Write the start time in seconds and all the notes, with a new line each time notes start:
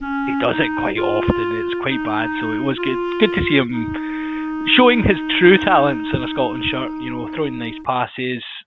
0.00 C#4
0.49 D#4
0.94 F4
1.86 D#4
2.74 F4
3.70 D#4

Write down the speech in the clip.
He does it quite often. It's quite bad. So it was good good to see him showing his true talents in a Scotland shirt, you know, throwing nice passes,